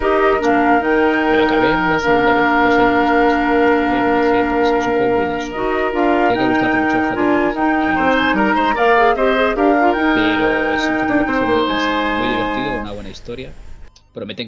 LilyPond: <<
  \new Staff \with { instrumentName = "flute" } { \time 4/4 \tempo 4 = 149 dis''4 f''4 g''2~ | g''4 f''2.~ | f''1~ | f''4.~ f''16 dis''4 f''4 g''16~ |
g''4.~ g''16 gis''4 g''4~ g''16~ | g''16 gis''8 ais''4 f''4 dis''4 f''16~ | f''8. g''2.~ g''16~ | g''4 gis''2. | }
  \new Staff \with { instrumentName = "oboe" } { \time 4/4 ais'1~ | ais'1~ | ais'1~ | ais'1~ |
ais'2.~ ais'8. c''16~ | c''8. ais'8 c''8 d''4 c''4 ais'16~ | ais'1 | c''1 | }
  \new Staff \with { instrumentName = "clarinet" } { \time 4/4 g'4 d'4 dis'2~ | dis'4 d'2.~ | d'1~ | d'4.~ d'16 fis'4 f'4 dis'16~ |
dis'4.~ dis'16 f'4 dis'4~ dis'16~ | dis'4.~ dis'16 ais'8 gis'8 g'8 gis'8 g'16~ | g'16 f'8 dis'2.~ dis'16~ | dis'1 | }
  \new Staff \with { instrumentName = "bassoon" } { \time 4/4 dis'4 ais4 dis2~ | dis4 ais2.~ | ais1~ | ais4.~ ais16 dis'4 d'4 dis'16~ |
dis'4.~ dis'16 d'4 dis'4 c'16~ | c'8. g8 gis8 ais4 c'4 d'16~ | d'8. dis'4 dis4 dis'8. d'8 | c'8 ais8 gis2. | }
>>